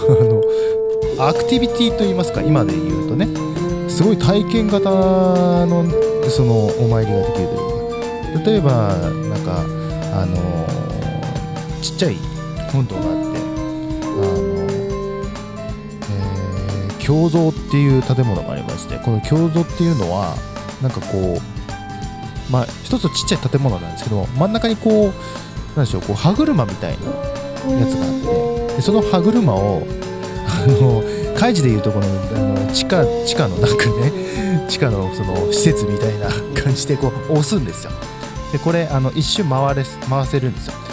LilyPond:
\new Staff \with { instrumentName = "tuba" } { \time 4/4 \tempo 4 = 51 a4 ais4 dis4 f4 | g4 a4 ais4 dis4~ | dis2. dis'4 | g4 gis2.~ |
gis1~ | gis2. cis'8 c'8 | ais8 gis8 fis4 gis4 cis'8 c'8 | ais8 gis8 fis4 gis4 cis4 | }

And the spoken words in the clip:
あのアクティビティといいますか今で言うとねすごい体験型のそのお参りができるというか。例えばなんかあのちっちゃい本堂があってあの、えー、経蔵っていう建物がありましてこの経蔵っていうのはなんかこうまあ一つちっちゃい建物なんですけど真ん中にこうなんでしょうこう歯車みたいなやつがあってでその歯車をあの開示でいうところのあの地下地下のなんかね地下のその施設みたいな感じでこう押すんですよ。でこれあの一周回れ回せるんですよ。